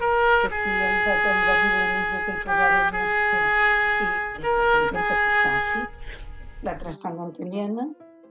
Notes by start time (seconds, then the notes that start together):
0.00 A#4
0.50 G#4
2.46 G4
2.92 G#4
4.43 A#4
4.94 G#4